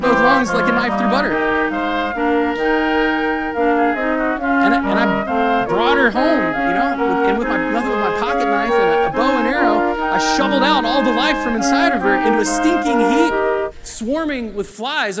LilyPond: <<
  \new Staff \with { instrumentName = "flute" } { \time 4/4 \tempo 4 = 140 c''4 cis''4 dis''2 | f''2 g''2~ | g''16 f''4 dis''4 f''4 dis''8.~ | dis''16 f''4 cis''4 dis''4 f''8.~ |
f''16 fis''4 gis''2 f''8.~ | f''16 g''4 gis''4 f''4 g''8.~ | g''16 ais''4 gis''4.~ gis''16 f''4 | g''4 f''2 dis''4 | }
  \new Staff \with { instrumentName = "oboe" } { \time 4/4 g'4 f'4 dis'4 g'4 | c''4 ais'2.~ | ais'8. gis'4 fis'8 f'4 ais'8.~ | ais'16 c''4 ais'4 gis'4.~ gis'16~ |
gis'16 ais'4 gis'4 c''4 cis''8.~ | cis''4~ cis''16 c''4 ais'4.~ ais'16~ | ais'4~ ais'16 c''4.~ c''16 gis'4 | g'4 c''4 ais'2 | }
  \new Staff \with { instrumentName = "clarinet" } { \time 4/4 c'8 ais8 gis4 ais4 dis'4~ | dis'4 d'4 dis'2~ | dis'16 d'4 dis'4 cis'4.~ cis'16~ | cis'16 c'4 f'4 dis'4 cis'8 c'16 |
cis'4~ cis'16 dis'4 gis'4.~ gis'16~ | gis'16 ais'4 dis'4 f'4 dis'8.~ | dis'2. cis'4 | dis'2 d'4 g'4 | }
  \new Staff \with { instrumentName = "bassoon" } { \time 4/4 e4 f4 g4 dis4 | gis4 ais4 dis2~ | dis16 ais4 c'4 cis'4 g8.~ | g16 a4 ais4 c'4 cis'8.~ |
cis'16 ais4 c'4 gis4 cis'8.~ | cis'16 ais4 c'4 d'4 dis'8.~ | dis'16 g4 gis4.~ gis16 cis'4 | c'8 ais8 gis4 ais4 dis4 | }
>>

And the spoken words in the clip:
both lungs like a knife through butter. And, and I brought her home, you know, with, and with my, nothing but my pocket knife and a, a bow and arrow, I shoveled out all the life from inside of her into a stinking heap, swarming with flies